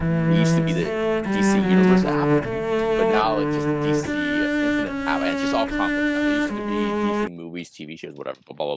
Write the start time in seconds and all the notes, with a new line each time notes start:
0.00 E3
0.84 A3
1.25 G3
1.62 F#3
2.02 D3
2.44 A3
3.23 D3
4.06 D4
4.87 C#4
5.69 D4
6.49 G#3